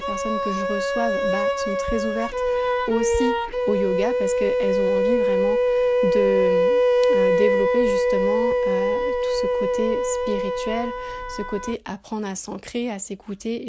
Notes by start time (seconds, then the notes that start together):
0.00 C#5
2.32 B4
2.89 A#4
3.52 B4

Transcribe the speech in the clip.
personnes que je reçoive bah, sont très ouvertes aussi au yoga parce qu'elles ont envie vraiment de euh, développer justement euh, tout ce côté spirituel, ce côté apprendre à s'ancrer, à s'écouter.